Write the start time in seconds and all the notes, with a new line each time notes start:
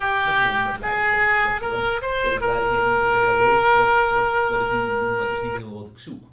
0.00 G4
0.82 G#4
1.61 A#4
2.01 C5
2.40 A#4